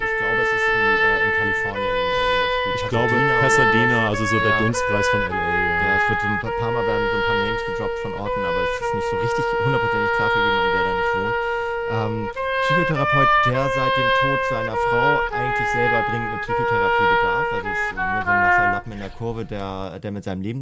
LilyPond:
\new Staff \with { instrumentName = "oboe" } { \time 4/4 \tempo 4 = 102 a'2. b'4~ | b'4 a'2 cis''4 | b'4 gis'2 ais'4~ | ais'2 b'4 ais'4~ |
ais'1~ | ais'4 c''4 d''4 c''4~ | c''4 ais'4 gis'2 | ais'2 gis'8 fis'8 f'4 | }